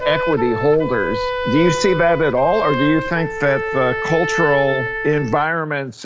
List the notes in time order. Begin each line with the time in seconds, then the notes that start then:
0.00 B4
0.36 A4
0.79 B4
2.35 C5
3.14 A4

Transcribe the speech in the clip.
equity holders. Do you see that at all, or do you think that the cultural environments